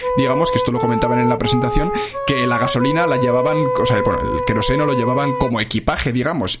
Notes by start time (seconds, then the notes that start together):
0.00 B4
0.71 A4
1.39 G#4
2.11 C#5
2.76 B4